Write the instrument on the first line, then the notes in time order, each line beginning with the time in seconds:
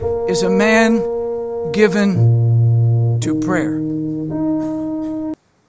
tuba
0.00 A#3
2.14 A#2
3.21 D#3
4.30 D#4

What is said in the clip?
is a man given to prayer.